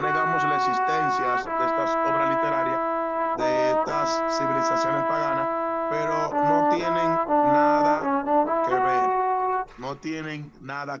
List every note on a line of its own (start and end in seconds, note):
0.00 1.45 F#4
1.45 3.38 E4
3.38 3.87 D#4
3.88 6.30 E4
6.30 6.79 D4
6.79 7.27 E4
7.27 8.00 D4
8.00 8.24 C#4
8.24 8.46 D4
8.46 8.70 E4
8.70 9.67 F#4